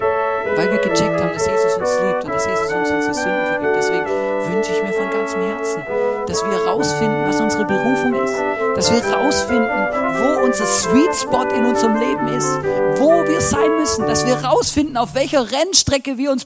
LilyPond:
<<
  \new Staff \with { instrumentName = "trumpet" } { \time 4/4 \tempo 4 = 133 e''1 | d''4 e''4 fis''4 g''4 | fis''4 e''2.~ | e''2 cis''4 fis''4~ |
fis''4 g''4 e''4. f''8 | g''4 f''4 e''4 d''4 | c''4 b'4 a'8 c''8 a'4 | g'4 d''4 cis''4 d''4 | }
  \new Staff \with { instrumentName = "horn" } { \time 4/4 cis''4 b'8 cis''8 d''4 cis''4 | b'4 a'2 b'4 | fis'4 b'4 a'2~ | a'4 b'4 a'2~ |
a'4 g'2 c''4 | b'4 c''8 d''4 c''4 b'8 | a'4 g'4. a'8 fis'4 | d'4 b'4 a'2 | }
  \new Staff \with { instrumentName = "trombone" } { \time 4/4 a'4 b'4 a'8 gis'8 a'4 | fis'4 e'4 d'2~ | d'2. cis'4~ | cis'4 b4 e'4 d'4~ |
d'2 c'8 d'8 c'8 d'8 | e'4. d'8 e'16 f'16 g'4 f'8 | e'8 d'16 c'16 d'2~ d'8 c'8 | b4 g'4 e'4 fis'4 | }
  \new Staff \with { instrumentName = "tuba" } { \time 4/4 a4 gis4 e4 a4 | b4 cis'4 d'4 b4 | a4 g4 a2~ | a4 gis4 a4 d4 |
d'4 b4 c'8 b8 a4 | g4 a8 b8 c'4 g4 | a4 b8 c'8 d'4 d4 | g2 a4 d4 | }
>>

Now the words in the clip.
weil wir gecheckt haben, dass Jesus uns liebt und dass Jesus uns unsere Sünden vergibt, deswegen wünsche ich mir von ganzem Herzen, dass wir herausfinden, was unsere Berufung ist, dass wir herausfinden, wo unser Sweet Spot in unserem Leben ist, wo wir sein müssen, dass wir herausfinden, auf welcher Rennstrecke wir uns